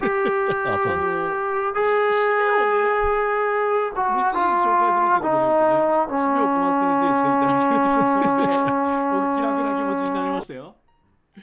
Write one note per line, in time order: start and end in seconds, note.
0.00 1.74 G4
1.74 3.91 G#4
3.96 4.34 F#4
4.34 5.21 F4
5.22 6.08 D#4
6.08 10.43 C#4